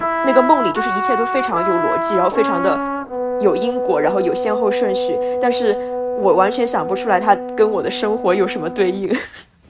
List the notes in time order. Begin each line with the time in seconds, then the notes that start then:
0.00 E4
0.75 F#4
1.55 E4
2.34 C#4
3.06 B3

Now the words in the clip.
那个梦里就是一切都非常有逻辑，然后非常的有因果，然后有先后顺序，但是我完全想不出来它跟我的生活有什么对应。